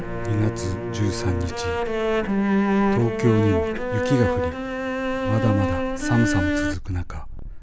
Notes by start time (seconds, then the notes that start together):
0.00 A#2
1.49 A#3
1.86 A3
2.26 G3
3.00 A3
3.77 B3
4.52 C4
6.00 D4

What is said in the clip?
2月13日 東京にも雪が降りまだまだ寒さも続く中